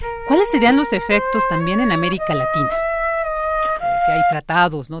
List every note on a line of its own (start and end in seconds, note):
0.01 1.10 A#4
1.10 1.59 C5
1.59 2.14 C#5
2.17 2.70 D#5
2.70 3.24 E5
3.24 3.78 D#5
3.80 4.33 F5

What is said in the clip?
¿cuáles serían los efectos también en América Latina? Porque hay tratados, ¿no?